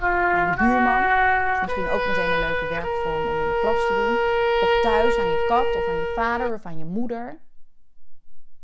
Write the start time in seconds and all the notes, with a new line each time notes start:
0.00 F4
0.57 F#4
1.68 B4
2.83 A#4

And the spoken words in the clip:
aan je buurman. Misschien ook meteen een leuke werkvorm om in de klas te doen. Of thuis aan je kat of aan je vader of aan je moeder.